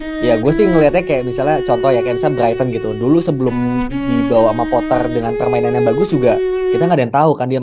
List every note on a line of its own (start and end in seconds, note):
0.00 0.43 D#4
0.47 0.86 E4
0.86 3.47 F#4
3.48 3.90 B3
3.90 4.34 C#4
4.35 5.22 D#4
5.22 6.09 G#4
6.09 6.93 F#4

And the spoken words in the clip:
Ya, gue sih ngelihatnya kayak misalnya contoh ya kayak misalnya Brighton gitu. Dulu sebelum dibawa sama Potter dengan permainan yang bagus juga, kita nggak ada yang tahu kan dia